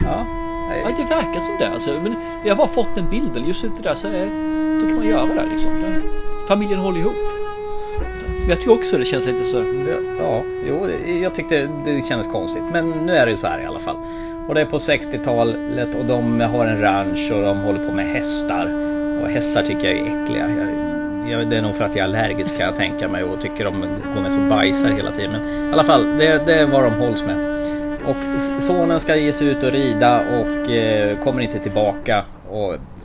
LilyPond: \new Staff \with { instrumentName = "cello" } { \time 4/4 \tempo 4 = 60 e'1 | dis'2 gis'2 | fis'2. e'4~ | e'2. d'4~ |
d'1~ | d'1 | cis'4 d'2. | cis'4 d'2. | }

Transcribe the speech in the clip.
Ja. Ja, det verkar som det alltså. Men jag har bara fått den bilden. Just ute där så är, då kan man göra det liksom. Det, familjen håller ihop. Men jag tycker också det känns lite så. Mm. Ja, Ja, jo, jag tyckte det kändes konstigt. Men nu är det ju så här i alla fall. Och det är på 60-talet och de har en ranch och de håller på med hästar. Och hästar tycker jag är äckliga. Jag, jag, det är nog för att jag är allergisk kan jag tänka mig och tycker de går med så bajsar hela tiden. Men i alla fall, det, det är vad de hålls med. Och sonen ska ge sig ut och rida och eh, kommer inte tillbaka. Och